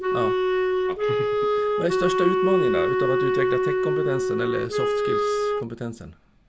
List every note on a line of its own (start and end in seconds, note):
0.00 0.94 F#4
0.96 1.87 G#4
1.87 4.68 F#4
4.69 5.63 G#4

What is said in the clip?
Ja. Vad är största utmaningen då, utav att utveckla tech-kompetensen eller soft skills-kompetensen?